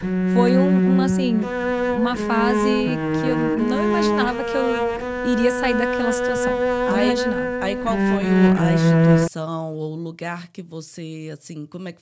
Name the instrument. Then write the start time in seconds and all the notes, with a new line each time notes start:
cello
0.02 F#3
1.42 B3
2.16 G#3
2.86 D#3
3.57 G#3
4.28 A#3
4.99 B3
7.88 G3
8.21 F#3
8.57 E3